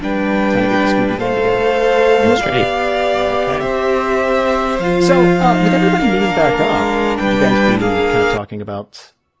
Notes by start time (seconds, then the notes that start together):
0.00 G3 D4 B4 G5
1.17 A3 A4 C5 F5
2.40 B3 G4 D5
3.59 C4 C5 E5
4.79 F3 F4 F5
5.39 D#4
6.00 A#3 D4 A#4
6.58 G#3
7.17 G3 B4 G5
7.79 A#3 G#4 F5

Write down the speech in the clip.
Time to get the Scooby Gang together. Damn Mhm. straight. Okay. So, uh, with everybody meeting back up, would you guys be kind of talking about